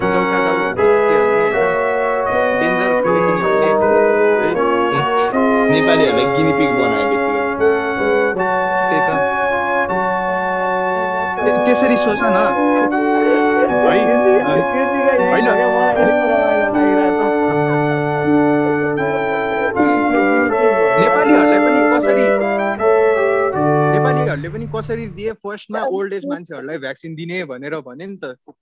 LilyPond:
<<
  \new Staff \with { instrumentName = "trumpet" } { \time 4/4 \tempo 4 = 79 fis''4 e''2 dis''4 | cis''4 b'4 cis''4 dis''4 | f''2 fis''4 a''4 | gis''4 a''2 gis''4~ |
gis''4 fis''4 gis''2 | a''4 g''4 fis''2~ | fis''4 g''4 f''4 e''4 | f''4 e''8 f''16 g''16 e''4 d''4 | }
  \new Staff \with { instrumentName = "horn" } { \time 4/4 ais'4 b'4 cis''4. b'8~ | b'8 ais'4 gis'16 fis'16 f'8 ais'8 gis'4~ | gis'2 a'8 b'8 cis''4~ | cis''2. d''4 |
cis''8 b'8 a'4 d''4 cis''4~ | cis''16 d''4.~ d''16 a'2~ | a'2~ a'8 b'8 cis''4 | d''2 cis''4 a'4 | }
  \new Staff \with { instrumentName = "trombone" } { \time 4/4 cis'4 gis'4 fis'2 | gis'8 dis'4. cis'8 fis'8 f'8 dis'8 | cis'2. fis'4~ | fis'8 f'8 fis'2. |
f'4 fis'2 f'4 | fis'4 d'2.~ | d'4 e'4 f'8 g'8 a'4~ | a'4 b'8 e'8 a'8 g'8 fis'4 | }
  \new Staff \with { instrumentName = "tuba" } { \time 4/4 fis4 gis4 ais4 b4 | f8 g8 gis4 ais4 c'4 | cis'2 a8 gis8 fis4 | cis'4 fis2 b4 |
cis'8 d'4. b4 cis'4 | fis4 b8 cis'8 d'4 d4 | d'4 cis'4 d'4 a4 | d'4 g4 a4 d4 | }
>>